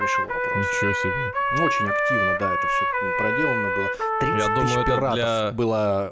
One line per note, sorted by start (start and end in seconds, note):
0.00 0.27 C5
0.28 1.33 B4
1.33 1.86 C#5
1.86 2.39 D5
2.40 2.92 C#5
2.92 3.98 B4
3.99 5.05 A4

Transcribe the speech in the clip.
решил вопрос. Ничего себе. Ну, Очень активно, да, это все проделано было. 30 Я тысяч думаю, пиратов для- было